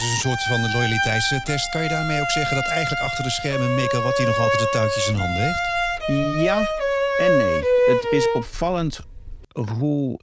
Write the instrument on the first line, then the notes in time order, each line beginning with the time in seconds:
violin
0.00 A#5
0.22 G5
1.46 F5
3.50 C#5
5.17 F5
6.00 D#5
6.80 C#5
7.62 B4
8.02 A#4